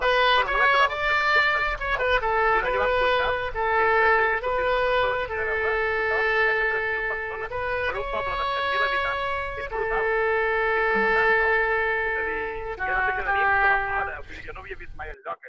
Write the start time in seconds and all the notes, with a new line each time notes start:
0.00 B4
0.46 C#5
0.89 D5
1.79 C#5
1.98 B4
2.21 A4
2.63 B4
3.54 A4
4.42 B4
5.28 A4
7.50 B4
7.93 C#5
9.70 A4
12.77 F#4
13.26 G4